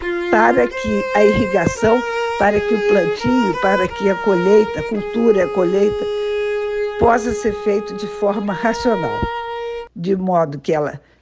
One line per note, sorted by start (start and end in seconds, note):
0.01 0.70 F4
0.70 1.76 C5
1.76 2.46 A#4
2.47 3.17 G#4
3.18 3.53 A#4
3.53 3.88 B4
3.88 4.94 A#4
4.94 8.46 G#4
8.46 9.87 A#4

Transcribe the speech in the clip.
para que a irrigação, para que o plantio, para que a colheita, a cultura, a colheita, possa ser feito de forma racional, de modo que ela